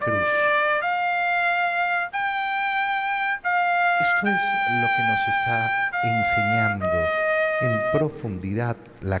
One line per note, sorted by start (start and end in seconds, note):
0.00 0.81 D5
0.81 2.09 F5
2.12 3.40 G5
3.43 4.24 F5
4.24 5.92 G5
5.92 6.77 F5
6.80 8.08 D#5